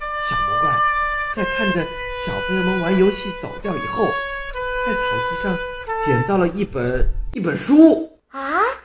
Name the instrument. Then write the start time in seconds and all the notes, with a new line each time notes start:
oboe
0.00 D5
1.36 C5
1.78 B4
3.63 C#5
4.54 B4
5.87 A4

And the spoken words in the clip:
小魔怪在看着小朋友们玩游戏走掉以后，在草地上捡到了一本一本书啊！